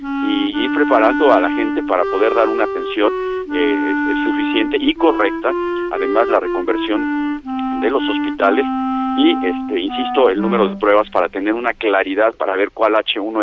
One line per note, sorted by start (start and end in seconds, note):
0.00 0.49 C#4
0.50 1.97 D4
1.97 2.96 G4
2.98 3.45 F#4
3.45 4.92 D4
4.95 5.43 E4
5.43 5.92 F4
5.92 6.41 G4
6.41 6.64 F4
6.64 6.88 E4
6.90 7.39 D4
7.43 7.92 C4
7.93 8.37 D4
8.37 9.84 C4
9.84 10.32 B3
10.32 10.81 G3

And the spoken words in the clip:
y ir preparando a la gente para poder dar una atención eh, suficiente y correcta, además la reconversión de los hospitales y, este, insisto, el número de pruebas para tener una claridad para ver cuál H1